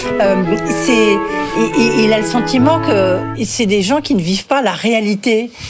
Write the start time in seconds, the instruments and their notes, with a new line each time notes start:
0.00 tuba G#3, viola B3, flute B4, trumpet E5
0.22 tuba F#3, flute A4, trumpet D5
0.42 tuba E3, viola E4, flute G#4, trumpet E5
0.66 trumpet D5
0.86 tuba A3, flute A4, trumpet C#5
1.12 tuba G#3
1.27 tuba F#3, viola D4, trumpet D5
1.47 tuba E3, viola E4, trumpet C#5
1.70 tuba D3, viola F#4, trumpet B4
2.15 tuba E3, viola E4, flute G#4
2.31 viola D4
2.55 tuba A2, viola C#4, flute E4, trumpet A4